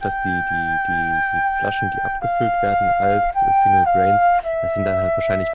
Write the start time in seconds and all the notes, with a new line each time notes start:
0.00 G5
2.21 F5
3.34 G5
3.85 F5
4.42 E5